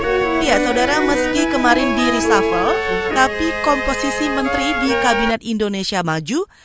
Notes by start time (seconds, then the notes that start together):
0.00 A#3 F#4 C#5 F#5
0.23 E4
0.45 B3 D4 B4
0.67 C#4
0.73 E4
0.88 D#4 F#4
1.12 B3 D#4
1.34 E4 G#5
1.56 D#4
1.77 C#4 C#5
1.98 B3 D#5
2.23 A3 C#5
2.66 A4 F#5
2.88 F#3
3.09 G#3 G#4 D#5
3.32 C5
4.42 C#4 C#5 F5
4.85 A#3 A#4 G5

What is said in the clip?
Iya, saudara, meski kemarin di reshuffle, tapi komposisi menteri di Kabinet Indonesia Maju